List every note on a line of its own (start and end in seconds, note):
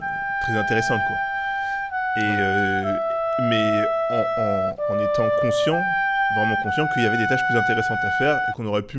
0.00 1.90 G5
1.90 2.82 F#5
2.82 4.73 E5
4.77 5.71 D5
5.71 6.65 G5
6.65 8.54 F#5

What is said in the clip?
très intéressante, quoi. Et, euh, mais en, en, étant conscient, vraiment conscient qu'il y avait des tâches plus intéressantes à faire et qu'on aurait pu